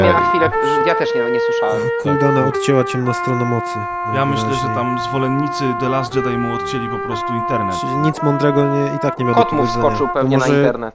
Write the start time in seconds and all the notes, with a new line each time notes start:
0.02 F4
0.51 A4
1.02 A#4
2.06 A4
2.51 G4
3.05 F4
6.10 G4
7.11 F4
8.16 E4
9.18 F4